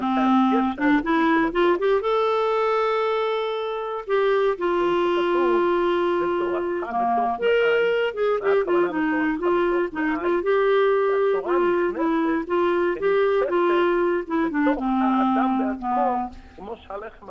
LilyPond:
\new Staff \with { instrumentName = "clarinet" } { \time 4/4 \tempo 4 = 118 c'4. d'8 e'4 f'8 g'8 | a'1 | g'4 f'2.~ | f'4. ais4 ais'4. |
gis'8 g'8 f'8 dis'4 f'4 dis'8 | f'8 g'2 f'4 e'8~ | e'8 f'4 g'4 f'4. | e'8 d'8 c'2 b4 | }